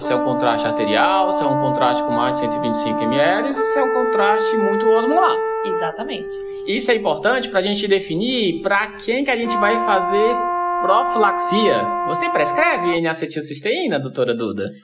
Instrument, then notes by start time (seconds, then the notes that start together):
trombone
0.00 D4
3.56 A4
5.90 G4
9.43 F4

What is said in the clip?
Se é um contraste arterial, se é um contraste com mais de 125 ml, se é um contraste muito osmolar. Exatamente. Isso é importante para a gente definir para quem que a gente vai fazer profilaxia. Você prescreve N-acetilcisteína, doutora Duda?